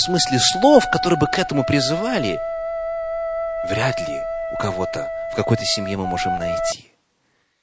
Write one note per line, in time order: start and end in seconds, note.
0.00 1.48 F#5
1.48 5.98 E5
6.00 6.38 F#5
6.39 6.72 E5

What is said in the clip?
смысле слов, которые бы к этому призывали, вряд ли у кого-то в какой-то семье мы можем найти.